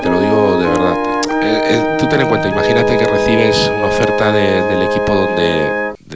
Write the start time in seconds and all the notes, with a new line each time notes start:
0.00 C4 D#4 G#4 G#5
0.63 D4 F4 A#4
1.26 D#4 G5
1.87 D#3
2.50 G#3 B4 G#5
3.77 C5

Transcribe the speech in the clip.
te lo digo de verdad. Eh, eh, tú ten en cuenta, imagínate que recibes una oferta del equipo donde,